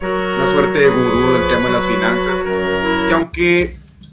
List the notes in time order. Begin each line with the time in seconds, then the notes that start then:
0.00 F#3 F#4 A#4 C#5
0.79 G#4 B4
1.22 F3
1.64 F#3 F#4
2.43 F#2 A#4
2.80 E4